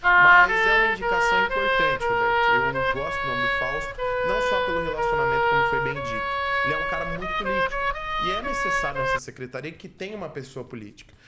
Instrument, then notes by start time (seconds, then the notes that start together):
oboe
0.02 F4
0.47 A4
1.01 A#4
1.49 C5
2.00 A#4
2.73 C5
2.94 C#5
3.98 B4
4.97 A#4
5.94 C#5
7.20 D#5
7.44 C5
7.70 C#5
7.93 D#5
8.43 C#5
8.94 C5